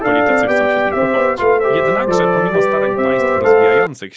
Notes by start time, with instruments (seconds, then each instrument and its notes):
0.00 tuba D4, trombone A4, horn D5, trumpet F5
0.27 tuba C4
0.46 tuba B3, trombone G4, trumpet G5
0.91 tuba C4, horn C5, trumpet E5
1.16 tuba B3
1.36 tuba A3, trombone F4, horn B4, trumpet F5
1.58 trombone G4, horn C5, trumpet E5
1.82 tuba G3
2.07 tuba F3, trombone A4, trumpet D5
2.52 tuba G3, trombone G4, horn B4
2.95 tuba C4, horn C5, trumpet E5
3.18 tuba B3
3.43 tuba A3, trombone A4, trumpet F5